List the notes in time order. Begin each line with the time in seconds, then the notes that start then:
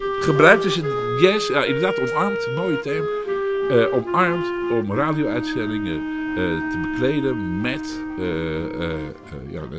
0.00 G4
0.80 G#4
1.64 A#4
2.85 G#4
3.25 G4
4.03 F4
4.86 D#4